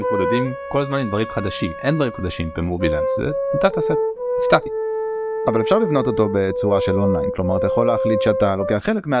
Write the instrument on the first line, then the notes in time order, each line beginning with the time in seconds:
horn
0.00 B4
0.44 C#5
2.78 C5
3.26 C#5
3.69 A4
4.16 B4
4.60 A4
6.45 B4
7.40 C5
8.56 D5